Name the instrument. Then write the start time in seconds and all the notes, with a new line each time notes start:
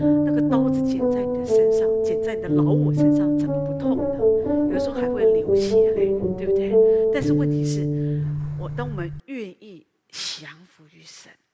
tuba
0.00 D4
0.49 C4
0.99 B3
1.47 A3
2.47 D3
2.96 D4
3.46 C#4
3.82 C4
3.97 C#4
4.19 A3
4.45 D4
4.73 C#4
4.95 B3
5.18 A3
5.47 G3
5.70 A3
5.95 G3
6.22 F#3
6.45 G3
6.70 A3
7.21 D3